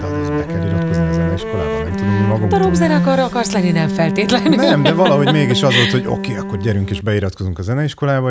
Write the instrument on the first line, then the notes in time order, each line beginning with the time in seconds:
cello
0.00 D3
0.46 E3
1.38 A3
1.89 G3
2.36 F3
3.29 G3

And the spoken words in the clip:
De hát az be kell iratkozni a zeneiskolába, nem tudunk mi A magunktól. rockzenekarra akarsz lenni, nem feltétlenül. Nem, de valahogy mégis az volt, hogy oké, okay, akkor gyerünk és beiratkozunk a zeneiskolába,